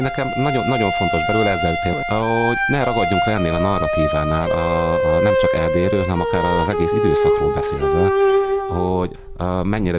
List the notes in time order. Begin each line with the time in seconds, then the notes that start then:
0.00 F5
2.21 G5
2.79 F5
3.35 D#5
4.44 C5
6.15 A#4
6.71 G#4
7.79 G4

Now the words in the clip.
nekem nagyon, nagyon fontos belőle, ezzel hogy ne ragadjunk le ennél a narratívánál, a, a, nem csak Erdélyről, hanem akár az egész időszakról beszélve, hogy mennyire